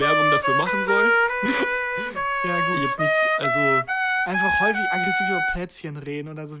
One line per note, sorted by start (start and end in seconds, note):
0.00 0.42 D5
0.42 0.64 C#5
0.65 0.87 B4
0.87 1.28 A#4
1.28 2.14 B4
2.14 2.97 C#5
2.97 3.40 D#5
3.42 3.85 E5
3.87 4.30 F#5
4.32 4.74 G#5
4.74 5.56 F#5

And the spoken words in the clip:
Werbung dafür machen soll. Nichts. ja gut. Ich hab's nicht, also, einfach häufig aggressiv über Plätzchen reden oder so.